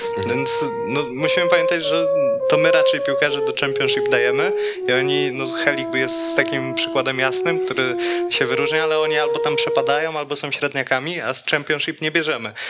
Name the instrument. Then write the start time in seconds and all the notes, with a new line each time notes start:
horn
0.00 A#4
1.19 C5
1.81 C#5
2.39 C5
2.96 C#5
3.27 A4
3.58 G#4
4.74 F#4
5.33 E4
7.13 F#4
7.73 F4
8.33 A#4